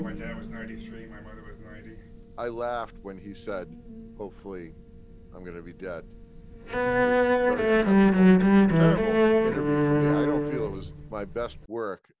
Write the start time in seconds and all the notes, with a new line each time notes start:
0.00 A#3
6.73 B3
7.57 A3
7.85 G3
8.12 F#3
8.41 G3
8.70 E3
8.96 A3
9.54 D3